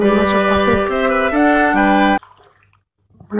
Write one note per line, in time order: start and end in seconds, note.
0.00 0.87 G3
0.00 1.33 G4
0.00 0.88 B4
0.00 0.91 D5
0.88 1.31 C4
0.88 1.09 C5
0.88 1.35 E5
1.09 1.31 B4
1.31 1.73 D4
1.31 2.18 D4
1.31 1.75 A4
1.31 1.75 F#5
1.73 2.17 G3
1.73 2.18 B4
1.73 2.18 G5